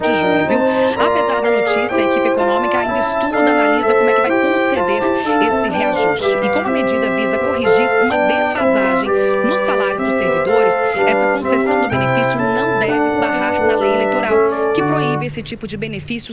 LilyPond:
<<
  \new Staff \with { instrumentName = "trumpet" } { \time 4/4 \tempo 4 = 126 g''4 a''4 ais''4 f''4 | g''4 a''2 f''4 | e''4 g''4 a''2 | g''8 f''8 e''8 f''8 e''2 |
f''4 g''4 e''4 d''4~ | d''4 e''4 f''2 | e''8 f''8 g''4 a''4 fis''4~ | fis''4 e''4. d''4. | }
  \new Staff \with { instrumentName = "horn" } { \time 4/4 ais'4 c''4 d''2 | c''4. d''8 e''4 d''4 | c''2. f''8 e''8 | d''8 c''8 b'4 c''2~ |
c''4 d''4 c''4 b'4~ | b'4 c''2 b'4 | g'4 c''4 a'2 | b'2 a'2 | }
  \new Staff \with { instrumentName = "trombone" } { \time 4/4 dis'2 f'4 ais'8 gis'8 | g'4 f'4 e'4 a'4~ | a'4 g'4 f'8 g'8 a'4 | d'4 g'2. |
a'4 d'4 e'8 f'8 g'4~ | g'2 a'4 d'4 | c'8 d'8 e'2 d'4~ | d'2 cis'4 fis'4 | }
  \new Staff \with { instrumentName = "tuba" } { \time 4/4 dis'8 d'8 c'4 ais2 | e'4 f'4 cis'4 d'4 | a4 e'4 f'8 e'8 d'8 c'8 | b8 a8 g4 c'4. b8 |
a4 b4 c'4 g4~ | g4 c'8 b8 a4 g4 | c'4 c4 cis'4 d'8 cis'8 | b8 a8 g4 a4 d4 | }
>>